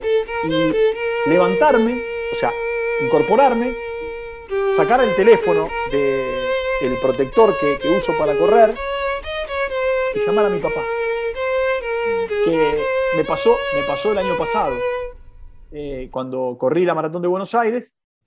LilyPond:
\new Staff \with { instrumentName = "violin" } { \time 4/4 \tempo 4 = 127 a'8 ais'8 c''8 a'8 ais'4. a'8 | ais'1~ | ais'4. g'4 c''8 ais'8 gis'8 | ais'8 c''2. cis''8~ |
cis''8 c''8 ais'8 gis'4 cis''4 dis''8 | cis''8 c''4 gis'4 ais'4. | c''4 ais'4 gis'8 ais'8 c''4 | cis''2 b'8 ais'8 b'4 | }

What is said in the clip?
Y levantarme, o sea, incorporarme, sacar el teléfono del protector que, que uso para correr y llamar a mi papá, Mm. que me pasó, me pasó el año pasado, eh, cuando corrí la maratón de Buenos Aires,